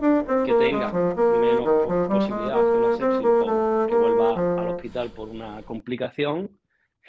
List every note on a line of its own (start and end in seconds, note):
0.00 0.23 D4
0.27 0.48 C4
0.48 0.70 A#3
0.71 0.92 G#3
0.92 1.14 F3
1.15 1.61 A#3
1.64 1.87 D#3
1.87 2.08 F3
2.08 2.29 G3
2.29 2.51 G#3
2.52 2.98 A#3
3.00 3.22 C4
3.22 3.45 A#3
3.45 3.88 A3
3.88 4.34 A#3
4.35 4.80 F3